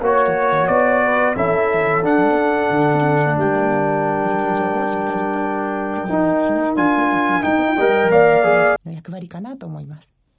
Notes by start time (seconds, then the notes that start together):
0.00 A#3 F#4 C#5
0.67 B3 D5
1.03 B4
1.35 C#4 E4 A4 E5
2.03 D4 F#5
2.70 D3
3.37 G3 A#4 G5
6.09 D#4
6.75 D4 F4 G#5
7.41 D#4 G5
7.75 G3 A#4 D#5
8.09 A#3 D5 F5
8.43 G#4